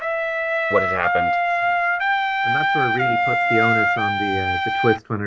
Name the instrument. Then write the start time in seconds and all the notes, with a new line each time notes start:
trumpet
0.00 E5
1.02 F5
2.00 G5
2.99 F5
3.97 G5